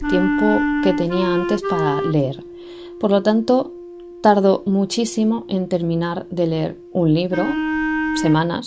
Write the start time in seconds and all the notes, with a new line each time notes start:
0.01 D4
1.07 F4
1.60 G4
2.14 F4
7.30 D#4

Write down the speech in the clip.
tiempo que tenía antes para leer. Por lo tanto, Tardo muchísimo en terminar de leer un libro, semanas